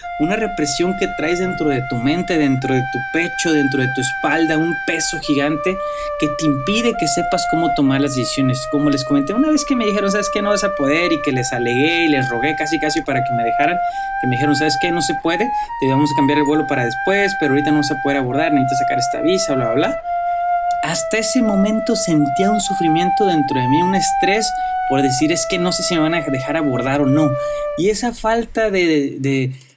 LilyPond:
\new Staff \with { instrumentName = "flute" } { \time 4/4 \tempo 4 = 69 f''2. g''4~ | g''2 d''2 | f''4 dis''2 d''4~ | d''4 g''2 f''4 |
g''4. gis''8 ais''4 g''4~ | g''4 f''4 e''4 f''4 | e''4. f''8 g''4 a''8 g''8 | fis''4 e''2 d''4 | }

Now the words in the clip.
una represión que traes dentro de tu mente, dentro de tu pecho, dentro de tu espalda, un peso gigante que te impide que sepas cómo tomar las decisiones. Como les comenté una vez que me dijeron, ¿sabes qué? No vas a poder y que les alegué y les rogué casi casi para que me dejaran, que me dijeron, ¿sabes qué? No se puede, te vamos a cambiar el vuelo para después, pero ahorita no vas a poder abordar, necesitas sacar esta visa, bla, bla, bla hasta ese momento sentía un sufrimiento dentro de mí, un estrés por decir es que no sé si me van a dejar abordar o no. Y esa falta de,